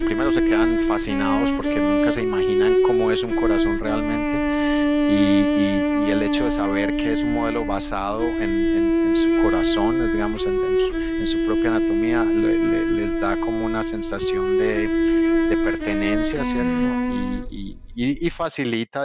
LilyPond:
\new Staff \with { instrumentName = "viola" } { \time 4/4 \tempo 4 = 110 e'2 cis'4 d'4 | fis'2 e'4 d'4~ | d'1~ | d'2. e'4~ |
e'2. fis'4 | e'1~ | e'2 fis'4 e'4~ | e'4 dis'4 b2 | }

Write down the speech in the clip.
primero se quedan fascinados porque nunca se imaginan cómo es un corazón realmente y, el hecho de saber que es un modelo basado en, su corazón, es, digamos, en, su, propia anatomía, les da como una sensación de, pertenencia, ¿cierto? Mm. y facilita,